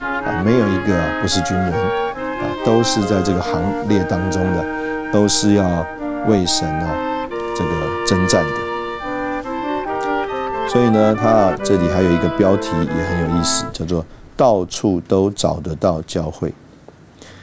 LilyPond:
<<
  \new Staff \with { instrumentName = "flute" } { \time 4/4 \tempo 4 = 140 gis'4 cis''4 dis''4 f''4 | g''4 gis''4 g''4 f''4~ | f''4 g''2.~ | g''2 f''4 g''4 |
a''4 ais''2.~ | ais''4 g''4 a''4 g''4 | a''4 g''4 fis''4 d''4 | e''4 c''4 b'8 a'4. | }
  \new Staff \with { instrumentName = "oboe" } { \time 4/4 f'8 fis'8 gis'2. | cis''4 c''2. | ais'1~ | ais'1 |
c''4 d''2.~ | d''2 c''4 ais'4 | dis''8 c''8 d''8 e''8 d''8 a'8 b'4~ | b'4. a'8 gis'4 e'4 | }
  \new Staff \with { instrumentName = "clarinet" } { \time 4/4 cis'8 dis'8 f'4 dis'4 cis'8 gis'16 cis'16 | ais'4 dis'8 f'8 g'8 dis'8 gis'4 | d'4 dis'2.~ | dis'2 ais4 dis'4~ |
dis'4 f'2.~ | f'4 d'4 e'8 fis'8 g'4~ | g'4. e'8 fis'4 g'8 fis'8 | e'2 d'8 c'4. | }
  \new Staff \with { instrumentName = "bassoon" } { \time 4/4 cis4 cis'4 c'4 cis'4 | ais4 c'8 d'8 dis'8 c'8 gis8 f8 | ais4 dis2.~ | dis4 dis'4 d'4 dis'4 |
c'4 ais2.~ | ais4 b4 c'8 d'8 dis'8 d'8 | c'8 a8 b8 cis'8 d'4 g4 | gis4 a4 e4 a,4 | }
>>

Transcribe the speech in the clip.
啊，没有一个啊不是军人。啊，都是在这个行列当中的，都是要为神啊这个征战的。所以呢，他这里还有一个标题也很有意思，叫做“到处都找得到教会”。